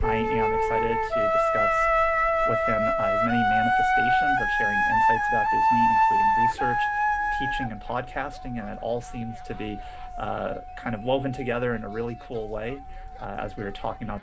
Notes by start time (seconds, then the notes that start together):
0.01 A4
1.10 E5
3.28 F#5
4.37 G#5
4.91 A5
5.16 G#5
5.43 A5
6.58 G#5
7.64 F#5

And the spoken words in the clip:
I am excited to discuss with him uh, his many manifestations of sharing insights about Disney, including research, teaching, and podcasting, and it all seems to be uh, kind of woven together in a really cool way uh, as we were talking about